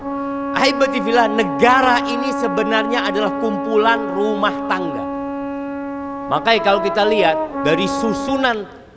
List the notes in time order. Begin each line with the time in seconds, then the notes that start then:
0.00 C#4
6.51 E4
6.99 D#4
7.49 C#4